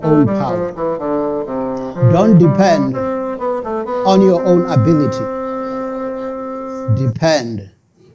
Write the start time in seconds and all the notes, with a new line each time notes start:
0.02 A3
0.25 G3
0.46 F3
0.75 E3
0.98 D3
1.45 C3
1.94 F3
2.40 G3
2.92 C4
3.38 B3
3.63 A3
3.84 B3
4.35 C4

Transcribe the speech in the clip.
own power. Don't depend on your own ability. Depend